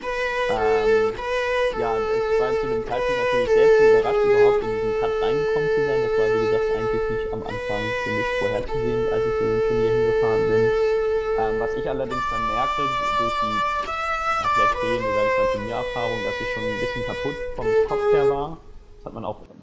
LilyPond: \new Staff \with { instrumentName = "viola" } { \time 4/4 \tempo 4 = 104 b'4 a'4 b'4 a'4~ | a'4 b'4 a'4 gis'4 | a'1~ | a'4 b'2 a'4~ |
a'1~ | a'4 d''2. | e''4 d''8 b'8 c''4 b'4~ | b'2~ b'8 a'8 gis'4 | }